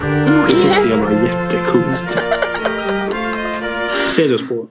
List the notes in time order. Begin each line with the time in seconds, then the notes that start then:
0.00 D3 D4 G4 A#4
0.27 F4
0.49 G3 C4 E4
0.77 A#3
1.03 F3 F4 A4 C5
2.05 A#3 A#4 D5
2.57 A3 G4 D#5
2.82 G3
3.10 A3 F4 C5 F5
3.34 D#5
3.61 A#3 A#4 D5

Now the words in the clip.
Det Okej. tyckte jag var jättecoolt. Sidospår.